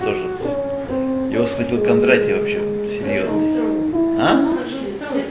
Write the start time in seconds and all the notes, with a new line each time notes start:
0.00 F#4
0.44 C#4
0.89 C4
1.32 C#4
1.74 G#3
3.06 C#4
3.26 D#4
3.92 E4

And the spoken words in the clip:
тоже, его схватил Кондратий вообще серьезно. А?